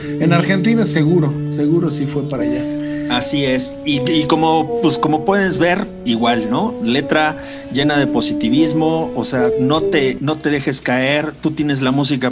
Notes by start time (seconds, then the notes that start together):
0.00 D3
2.36 D4
3.13 C#4
3.92 B3
4.66 A#3
5.47 F#3
6.23 B3
7.00 C#4
7.79 D4
8.56 B3
9.36 A3
9.78 G3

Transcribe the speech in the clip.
en Argentina seguro, seguro sí fue para allá. Así es. Y, y como, pues, como puedes ver, igual, ¿no? Letra llena de positivismo, o sea, no te, no te dejes caer, tú tienes la música